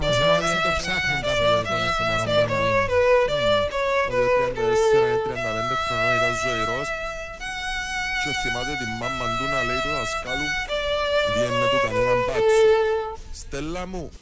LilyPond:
\new Staff \with { instrumentName = "violin" } { \time 4/4 \tempo 4 = 146 d''4 e''4 fis''4 d''4 | e''4. d''8 cis''4 b'4 | d''4 cis''4 b'4 a'4~ | a'4 e''2.~ |
e''2 fis''2~ | fis''2 e''2~ | e''4 fis''4 d''2 | cis''4 b'4 a'2 | }